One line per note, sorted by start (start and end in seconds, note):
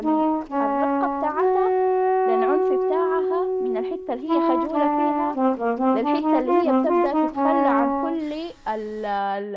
0.00 0.43 D#4
0.46 1.32 C#4
1.32 4.23 F#4
4.23 4.67 E4
4.69 5.34 D4
5.34 5.56 C4
5.57 5.77 A#3
5.77 5.99 C4
6.01 6.20 D4
6.20 6.42 D#4
6.43 6.64 F4
6.64 6.86 C4
6.86 7.08 F4
7.09 7.30 D#4
7.31 8.18 C#4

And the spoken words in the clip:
من الرقة بتاعتها للعنف بتاعها، من الحتة اللي هي خجولة فيها للحتة اللي هي بتبدأ تتخلى عن كل ال ال